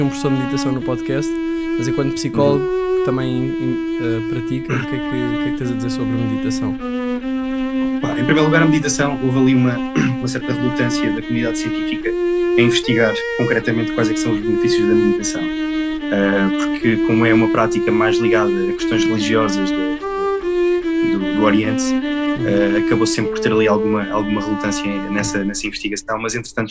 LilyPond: \new Staff \with { instrumentName = "viola" } { \time 4/4 \tempo 4 = 75 cis'4 e'2 fis'4 | e'2 d'4 c'4~ | c'8 b8 c'4 d'4 c'4~ | c'4 d'4 dis'4 f'4 |
ais'4 dis'4 f'4 dis'4 | d'4 e'4 f'4. e'8 | d'4 g'8 f'8 e'8 d'8 c'8 d'8 | e'4 a4 d'2 | }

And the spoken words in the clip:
um professor de meditação no podcast, mas enquanto psicólogo Uhum. que também eh, pratica, o que, é que, o que é que tens a dizer sobre a meditação? Em primeiro lugar, a meditação, houve ali uma, uma certa relutância da comunidade científica em investigar concretamente quais é que são os benefícios da meditação. Ah, porque como é uma prática mais ligada a questões religiosas de, de- do, do Oriente, Uhum. uh, acabou sempre por ter ali alguma, alguma relutância nessa, nessa investigação, mas entretanto